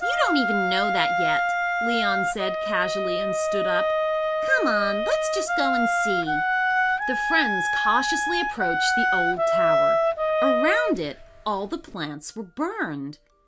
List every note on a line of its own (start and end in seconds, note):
0.00 2.34 F5
2.37 5.46 D#5
5.46 6.24 F5
6.25 6.98 F#5
6.98 8.54 G#5
8.57 9.35 F#5
9.36 10.14 E5
10.16 10.94 D#5